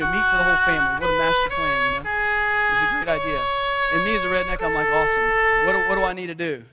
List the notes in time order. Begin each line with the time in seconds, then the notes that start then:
0.00 F#4
1.01 B4
1.49 C#5
2.04 G#4
3.06 C#5
4.59 A4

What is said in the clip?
know, meat for the whole family. What a master plan, you know. It's a great idea. And me as a redneck, I'm like, awesome. What do, what do I need to do?